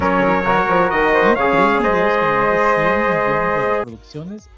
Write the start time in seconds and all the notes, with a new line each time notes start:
0.00 F#3 C#4 A#4 C#5
0.45 F#4
0.68 F3
0.90 D#3 D#5
1.12 C5
1.35 C#3 G#4 C#5 F5
1.82 G#3 C5 D#5